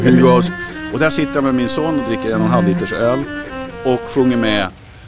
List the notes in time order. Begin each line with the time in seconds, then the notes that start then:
0.00 F3
0.48 F4
0.72 D#4
0.94 C#4
1.40 C4
2.32 F3
2.80 F4
3.01 E4
3.24 D4
3.48 C4
3.69 A#3
4.19 C4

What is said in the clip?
hugga oss. Och där sitter jag med min son och dricker en och en halv liters öl. Och sjunger med